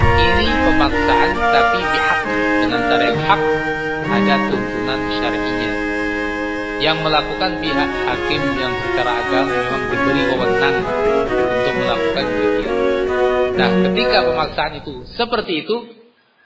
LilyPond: <<
  \new Staff \with { instrumentName = "clarinet" } { \time 4/4 \tempo 4 = 133 ais''4 gis''4 ais''4 f''4 | g''4 gis''4 f''4 g''4~ | g''4 ais''4 gis''2~ | gis''1~ |
gis''2. ais''4~ | ais''4 gis''2 fis''4 | e''4 dis''4 cis''4 b'4 | cis''4 dis''4 cis''4 dis''4 | }
  \new Staff \with { instrumentName = "viola" } { \time 4/4 cis''8 c''4. ais'4 d''4 | dis''4 c''4 ais'2~ | ais'4 cis''4 c''2~ | c''1~ |
c''4 cis''2. | dis''2 cis''8 b'8 ais'4 | gis'4 fis'8 b'4 ais'8 gis'4 | fis'1 | }
  \new Staff \with { instrumentName = "cello" } { \time 4/4 f'4 dis'4 f'4 ais'4~ | ais'4 dis'4 d'4 dis'4~ | dis'1~ | dis'1~ |
dis'4 f'8 fis'8 gis'8 f'8 fis'4~ | fis'2 f'4 fis'4 | b8 cis'8 dis'16 e'16 fis'4 e'8 dis'4 | cis'4 b4 fis4 b4 | }
  \new Staff \with { instrumentName = "double bass" } { \time 4/4 ais4 c'4 d'4 ais4 | dis'4 gis4 ais4 dis4~ | dis4 g4 gis2~ | gis1~ |
gis4 cis'8 dis'8 f'8 cis'8 fis'8 f'8 | dis'8 cis'8 b8 gis8 cis'4 fis4 | gis8 ais8 b4 fis4 gis4 | ais4 b4 ais4 b4 | }
>>